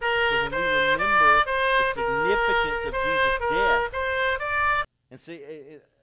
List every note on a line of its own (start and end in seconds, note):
0.01 0.49 A#4
0.51 0.98 C5
0.98 1.46 D5
1.46 1.94 C5
1.96 2.92 A#4
2.92 3.39 C5
3.39 3.88 A#4
3.93 4.39 C5
4.39 4.85 D5